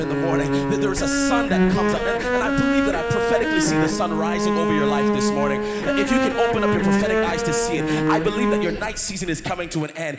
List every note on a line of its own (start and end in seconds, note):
0.00 0.97 C#3
0.99 1.48 C#4
1.49 1.72 F#3
1.72 1.96 G#3
1.96 2.20 A#3
2.22 2.44 B3
2.44 2.92 C#4
2.94 3.43 A#3
3.43 3.66 D#4
3.66 3.89 D#3
3.89 5.82 G#3
5.84 6.07 C#4
6.07 6.31 C4
6.31 6.55 A#3
6.55 6.79 G#3
6.80 7.04 G3
7.04 7.28 A3
7.28 7.76 A#3
7.76 8.25 D#3
8.26 8.74 G#3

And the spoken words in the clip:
in the morning, that there's a sun that comes out. And, and I believe that I prophetically see the sun rising over your life this morning. If you can open up your prophetic eyes to see it, I believe that your night season is coming to an end.